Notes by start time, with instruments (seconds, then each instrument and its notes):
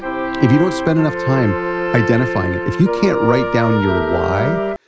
0.00 bassoon C3, clarinet E4, oboe G4, flute C5
0.94 bassoon F3, clarinet F4, oboe A4
2.84 bassoon A#3, oboe A#4, flute D5
3.80 bassoon A3, clarinet G4, flute E5
4.28 bassoon G3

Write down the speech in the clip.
if you don't spend enough time identifying it, if you can't write down your why